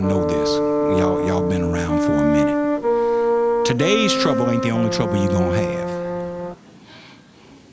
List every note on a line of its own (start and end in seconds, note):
0.00 1.87 D3
1.87 2.80 D4
2.82 3.75 A#3
3.78 4.71 C4
4.72 6.54 F3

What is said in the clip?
know this, y'all, y'all been around for a minute. Today's trouble ain't the only trouble you're going to have.